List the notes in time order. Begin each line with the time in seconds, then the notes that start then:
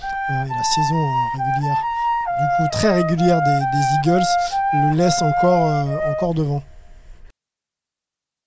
0.00 G5
0.48 A5
0.91 A#5
1.38 G5
1.61 A5
1.81 A#5
2.26 F5
2.69 D#5
3.16 F5
3.59 G5
4.04 F5
4.50 G5
4.97 F5
5.86 D#5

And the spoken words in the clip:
euh, et la saison euh, régulière, du coup très régulière des, des Eagles, le laisse encore, euh, encore devant?